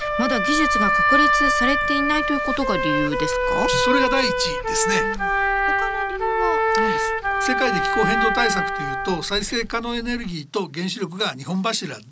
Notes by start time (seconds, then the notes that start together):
0.00 D5
2.60 C5
3.10 B4
4.64 A4
5.18 G4
6.19 A4
7.22 G4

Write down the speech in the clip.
まだ技術が確立されていないということが理由ですか？それが第一ですね。他の理由は何です世界で気候変動対策というと再生可能エネルギーと原子力が2本柱